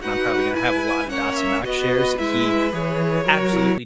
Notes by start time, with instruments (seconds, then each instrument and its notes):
0.00 cello D#4, viola F#4, violin B4 F#5
0.52 viola E4, cello E4, violin G#5
1.07 cello A#3, viola C#4, violin C#5 F#5
1.35 violin E5
1.63 cello B3, viola F#4, violin B4 D#5
2.17 cello G#3, viola E4, violin E5
2.71 cello E3, viola G#4, violin C#5
3.23 cello F#3, viola F#4, violin A#4
3.51 viola E4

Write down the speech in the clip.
And I'm probably going to have a lot of Dawson Knox shares. He absolutely